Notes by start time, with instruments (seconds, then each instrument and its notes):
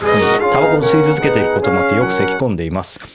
0.00 tuba G#3, trombone G#4, horn B4, trumpet D#5
0.18 trombone F#4, horn A#4
0.37 tuba C#4, trombone F4, horn G#4, trumpet F5
0.60 tuba B3, trombone D#4
0.79 tuba A#3, trombone C#4, horn A#4, trumpet F#5
1.18 trombone D#4, horn G#4
1.24 tuba B3
1.60 tuba C#4, trombone C#4, trumpet F5
2.01 tuba F#3, horn A#4, trumpet F#5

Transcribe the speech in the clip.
タバコを吸い続けていることもあってよく咳き込んでいます。